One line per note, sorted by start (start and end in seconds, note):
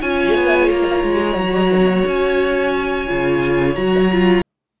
0.00 0.34 C#4
0.00 1.36 F4
0.00 4.42 C#5
0.00 0.69 G#5
0.34 0.68 B3
0.70 1.03 A#3
0.70 2.06 A#5
1.03 1.35 G#3
1.35 2.03 F#3
1.35 3.07 F#4
2.05 3.08 C#4
2.05 3.74 G#5
3.07 3.76 C#3
3.07 3.75 F4
3.74 4.42 F#3
3.74 4.10 F#4
3.74 4.42 A#5
4.11 4.42 F4